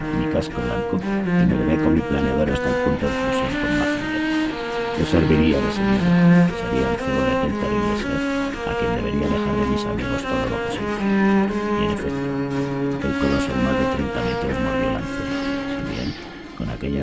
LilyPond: \new Staff \with { instrumentName = "cello" } { \time 4/4 \tempo 4 = 120 dis4 ais4 g8 f8 dis4 | ais4 b4 c'4 d'4 | dis'4 ais4 dis4 gis8 g8 | f4 ais4 c'4 gis4 |
cis'4 ais4 gis2 | cis'8 c'8 ais8 gis8 g4 gis4 | cis2 cis'4 c'4 | ais4 c'4 cis'2 | }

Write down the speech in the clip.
y mi casco blanco y me levé con mi planeador hasta el punto de fusión con Mazinger. Yo serviría de señuelo. Sería el cebo de aquel terrible ser a quien debería alejar de mis amigos todo lo posible. Y en efecto, aquel coloso de más de 30 metros mordió el anzuelo. Si bien, con aquella